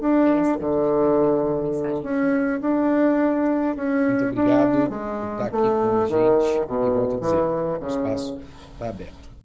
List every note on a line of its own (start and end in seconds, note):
0.00 0.58 D4
0.60 2.02 D3
2.02 2.60 C#4
2.61 3.76 D4
3.76 4.33 C#4
4.35 4.89 D4
4.89 5.47 G#3
5.51 6.08 A3
6.08 6.66 D#3
6.67 7.20 B2
7.20 7.78 E3
7.79 8.37 C#3